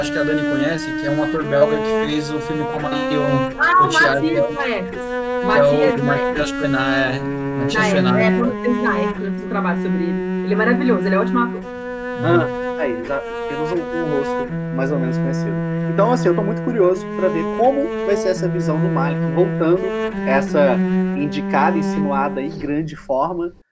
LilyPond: \new Staff \with { instrumentName = "cello" } { \time 4/4 \tempo 4 = 85 d'4 dis'4 a4 ais4 | c'4 ais2 b4 | ais8 b8 cis'4 cis4 fis4 | gis4 fis2.~ |
fis8 b2 ais4 b8~ | b8 e2.~ e8 | gis4 a4 e2 | a8 g8 fis4 g2 | }